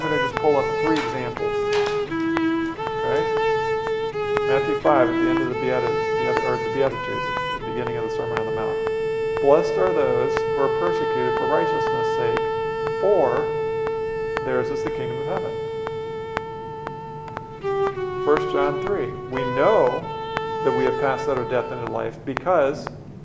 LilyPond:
\new Staff \with { instrumentName = "violin" } { \time 4/4 \tempo 4 = 87 b'8 a'4. gis'4 e'4 | a'2 gis'4 e'4 | a'2 b'4 a'4~ | a'1~ |
a'1~ | a'1~ | a'4. g'8 fis'2 | b'4 a'2. | }